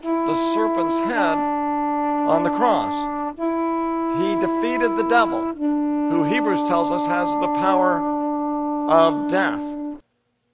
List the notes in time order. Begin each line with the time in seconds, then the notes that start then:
0.00 E4
1.11 D4
3.34 E4
5.53 D4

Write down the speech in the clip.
the serpent's head on the cross. He defeated the devil, who Hebrews tells us has the power of death.